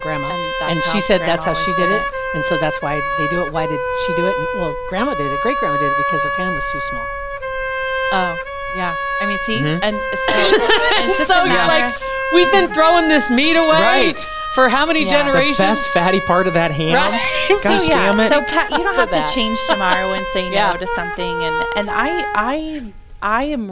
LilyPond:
\new Staff \with { instrumentName = "oboe" } { \time 4/4 \tempo 4 = 85 c''2 cis''4 c''4 | cis''4 b'2 cis''4~ | cis''2~ cis''8 c''4. | cis''2 c''4 ais'8 c''8 |
cis''4 c''4 gis'4 cis''4 | dis''4 cis''2. | c''4 ais'4 gis'8 ais'8 c''4~ | c''4. ais'16 gis'16 ais'4 gis'4 | }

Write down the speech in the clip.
grandma And that's she said that's how she did did it. it. and so that's why they do it why did she do it and well grandma did it great grandma did it because her pan was too small Oh, yeah. I mean, see, Mm-hmm. and so and it's just so a matter. like we've been throwing this meat away Right. for how many Yeah. The the generations? best fatty part of that ham. Right. Gosh so yeah, damn it. so Pat, you don't have to change tomorrow and say Yeah. no to something. And and I I I am